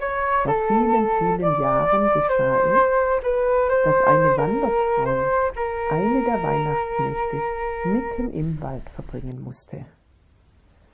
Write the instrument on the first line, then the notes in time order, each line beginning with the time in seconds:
flute
0.00 C#5
0.46 A4
1.41 D5
2.28 C5
3.22 B4
3.69 C5
4.37 A#4
5.05 C5
5.55 A#4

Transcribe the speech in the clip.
vor vielen, vielen Jahren geschah es, dass eine Wandersfrau eine der Weihnachtsnächte mitten im Wald verbringen musste.